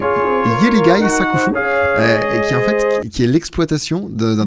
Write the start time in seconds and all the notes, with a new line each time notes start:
0.00 C#4 F4 G#4 C#5
0.26 C4
0.46 A#3 A#4
0.99 D#4 F#4 F#5
1.31 C5
1.51 C#4 G#4 C#5 F5
2.01 G#3 D#5
2.53 C5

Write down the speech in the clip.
Yerigai Sakushu, euh, et qui en fait qui, est l'exploitation d'un mhm.